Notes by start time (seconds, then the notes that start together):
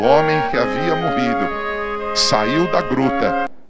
0.00 A#3 A#4 C#5 G5
0.51 C4 G#4 D#5 G#5
0.76 G5
1.00 C#4 F5
1.24 C#5
1.48 G#3 D#5
1.98 C5
2.97 C#4 C#5 F5
3.24 C5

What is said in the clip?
homem que havia morrido saiu da gruta,